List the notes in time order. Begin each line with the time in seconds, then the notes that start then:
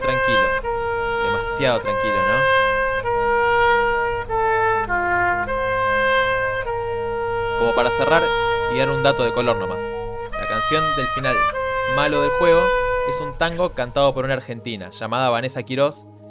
0.00 C5
0.63 A#4
1.84 C5
3.03 A#4
4.28 A4
4.87 F4
5.46 C5
6.65 A#4
10.32 D#5
11.22 D5
11.52 C5
12.12 B4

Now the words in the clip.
tranquilo. Demasiado tranquilo, ¿no? Como para cerrar y dar un dato de color nomás. La canción del final malo del juego es un tango cantado por una argentina llamada Vanessa Quirós,